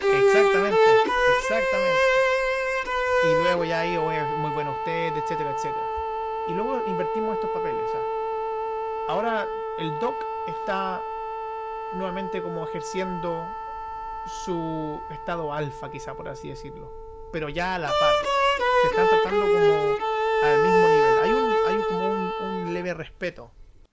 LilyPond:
\new Staff \with { instrumentName = "violin" } { \time 4/4 \tempo 4 = 84 g'4 a'8 b'8 c''2 | b'4 a'2.~ | a'1~ | a'1~ |
a'1~ | a'1~ | a'4 d''8 cis''8 b'8 a'8 gis'4 | a'1 | }